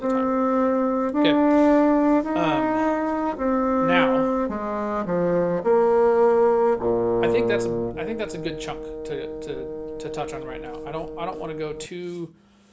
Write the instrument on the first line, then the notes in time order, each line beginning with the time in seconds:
bassoon
0.00 C4
1.13 D4
2.23 D#4
3.37 C4
4.48 G#3
5.05 F3
5.63 A#3
6.79 A#2
7.91 D#3